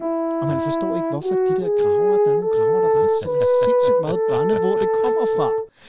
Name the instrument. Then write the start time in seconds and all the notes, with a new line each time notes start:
horn
0.00 E4
1.21 F#4
1.61 G#4
2.41 A4
3.24 B4
4.04 A4